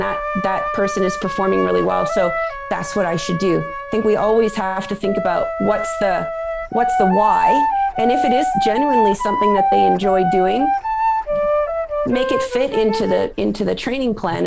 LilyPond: \new Staff \with { instrumentName = "flute" } { \time 4/4 \tempo 4 = 144 d''2. cis''4~ | cis''8 d''8 e''4 cis''2~ | cis''1 | e''1 |
fis''4 a''4. g''8 fis''4~ | fis''8 g''8 a''4 b''4 g''4 | fis''4. g''8 a''4 d''4 | e''8 d''8 c''4 b'8 a'4. | }